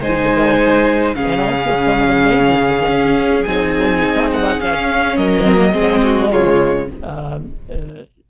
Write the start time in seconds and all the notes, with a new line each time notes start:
0.00 G#3 D#4 C5 G#5
1.15 C#3 C#4 G#4 F5
2.87 C#4
3.43 C4 D#4 G#5
4.33 F#5
4.60 C#4 F5
5.17 F#3 A#4 D#5
5.43 C4
5.55 A#3
5.72 G#3 C4 G#4
6.02 F#4
6.29 C#3 G#3 F4 C#5